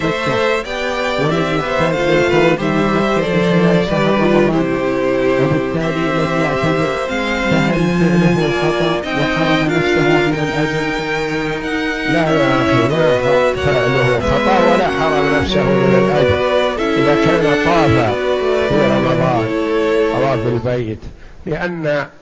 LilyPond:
<<
  \new Staff \with { instrumentName = "violin" } { \time 4/4 \tempo 4 = 93 e''4 g''4 e''4 f''4 | e''4 d''2 c''4~ | c''4 e''2 f''4 | gis''2 g''4 f''4 |
g''2 fis''4 e''4 | dis''8 e''8 fis''4 e''4 fis''4 | cis''4 d''4 e''4 fis''8 e''8 | d''2 cis''2 | }
  \new Staff \with { instrumentName = "violin" } { \time 4/4 c''4 d''4. c''4 b'8 | c''2 b'4 g'4~ | g'4 c''2.~ | c''4 d''4 dis''4 ais'4~ |
ais'2. cis''4 | b'4 cis''4 b'4 fis'4 | ais'4 b'4 a'2 | b'2 a'2 | }
  \new Staff \with { instrumentName = "viola" } { \time 4/4 a'4 g'2 f'4 | g'4 a'4 g'8 f'8 e'4~ | e'4 g'2 c'4 | f'2 dis'4 f'4 |
dis'2. e'4 | fis'2 b4 cis'4 | fis'2 e'4 d'8 e'8 | fis'4 e'2. | }
  \new Staff \with { instrumentName = "cello" } { \time 4/4 a4 b4 c'8 b8 a4 | g4 f4 g4 c4~ | c4 c'4. ais8 gis8 g8 | f4 ais4 c'4 d'4 |
dis'4 dis4 dis'4 cis'4 | b4 ais4 gis4 ais4 | fis4 b4 cis'4 d'8 cis'8 | b8 a8 g8 e8 a2 | }
>>